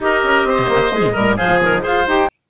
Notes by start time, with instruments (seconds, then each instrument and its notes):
0.00 bassoon D#4, clarinet G4, oboe A#4, flute D#5
0.23 bassoon C#4
0.44 bassoon C4, oboe C5
0.69 bassoon A#3
0.92 bassoon G#3, clarinet G#4
1.12 bassoon G3, oboe A#4, clarinet A#4
1.36 bassoon F3, oboe G#4, clarinet C5, flute F5
1.63 flute D#4, clarinet A#4
1.81 bassoon F4, clarinet G#4, oboe C5, flute F5
2.07 bassoon D#4, clarinet G4, flute G5